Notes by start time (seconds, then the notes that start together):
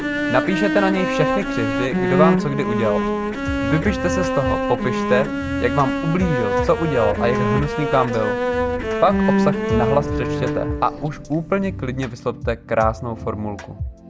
0.00 D4
0.48 D#4
0.94 C4
1.42 C#4
1.92 F#3
2.38 G#3
3.34 C#4
3.85 C4
4.78 G#3
5.25 C#4
6.20 B3
6.67 A#3
7.15 G#3
7.63 A#3
8.08 B3
8.82 A3
9.08 G3
9.53 A3
10.00 D3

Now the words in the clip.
Napíšete na něj všechny křivdy, kdo vám co kdy udělal. Vypište se z toho, popište, jak vám ublížil, co udělal a jak hnusný k vám byl. Pak obsah nahlas přečtěte a už úplně klidně vyslovte krásnou formulku.